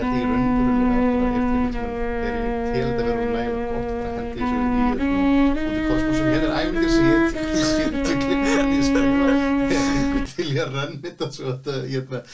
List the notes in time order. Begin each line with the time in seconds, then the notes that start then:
0.00 B3
1.73 A#3
4.39 B3
4.98 C#4
5.55 D#4
6.74 E4
7.34 D#4
7.92 C#4